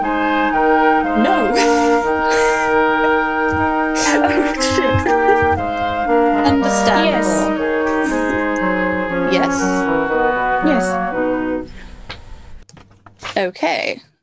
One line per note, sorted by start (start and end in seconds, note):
0.00 0.51 G#3
0.00 1.51 D#4
0.00 0.53 C5
0.00 0.53 G#5
0.52 1.02 D#3
0.52 1.03 A#4
0.52 1.03 G5
1.02 1.50 G#3
1.02 1.53 C5
1.02 2.03 F5
1.50 2.00 A#3
1.50 2.02 D4
1.50 4.55 A#4
2.02 3.53 D#3
2.02 6.04 D#4
2.02 4.57 G5
3.57 4.04 D#4
4.04 4.54 D4
4.55 5.06 C4
4.55 5.06 C5
4.55 5.06 G#5
5.06 5.56 A#3
5.06 5.57 G4
5.06 5.55 G5
5.55 6.06 G#3
5.55 6.07 C5
5.55 6.56 F5
6.04 6.31 A#3
6.04 6.55 D4
6.04 7.60 A#4
6.32 6.57 G#3
6.57 7.56 G3
6.57 7.08 A#3
6.57 7.55 D#5
7.09 9.09 D#4
7.55 8.07 D#3
7.55 7.84 G#4
7.55 8.06 C#5
7.84 8.09 G4
8.07 8.57 G#3
8.07 9.57 G#4
8.07 9.09 C5
8.60 9.08 F#3
9.08 9.58 F3
9.08 10.10 C#4
9.08 9.58 C#5
9.57 9.85 F#3
9.57 11.59 F#4
9.57 10.08 A#4
9.85 10.07 E3
10.07 10.32 D#3
10.07 10.88 B3
10.07 10.59 B4
10.34 10.59 B2
10.61 11.11 F#3
10.61 11.11 C#5
10.88 11.12 A#3
11.11 11.63 B2
11.11 11.62 D#4
11.11 11.61 B4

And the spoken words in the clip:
No. oh shit. Understandable. Yes. Yes. Okay.